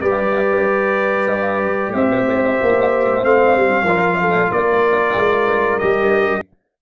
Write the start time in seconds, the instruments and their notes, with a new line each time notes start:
0.00 tuba G3, trombone G4, horn B4, trumpet D5
1.94 tuba C4, horn C5, trumpet E5
2.61 tuba A#3
3.21 tuba A3, trombone C4, trumpet F5
3.55 tuba G3
3.83 tuba F3, trombone F4, horn A#4
4.20 horn A4
4.50 tuba A#3, horn A#4, trumpet D5
5.15 tuba G#3
5.78 tuba G3, trombone G4, trumpet D#5